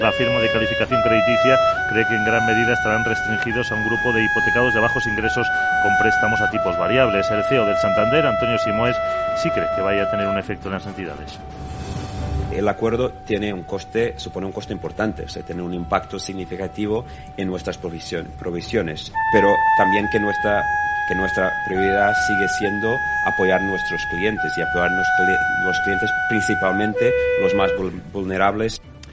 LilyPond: \new Staff \with { instrumentName = "clarinet" } { \time 4/4 \tempo 4 = 69 cis''4 e''4 fis''2 | gis''2 fis''4. e''8~ | e''1 | fis''1~ |
fis''1~ | fis''2 a''4 gis''4~ | gis''4 fis''4 gis''2 | fis''2. b'4 | }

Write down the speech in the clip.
La firma de calificación crediticia cree que en gran medida estarán restringidos a un grupo de hipotecados de bajos ingresos con préstamos a tipos variables. El CEO del Santander, Antonio Simoes, sí cree que vaya a tener un efecto en las entidades el acuerdo tiene un coste, supone un coste importante, o sea, tiene un impacto significativo en nuestras provisiones, pero también que nuestra que nuestra prioridad sigue siendo apoyar a nuestros clientes y apoyar a los clientes principalmente los más vulnerables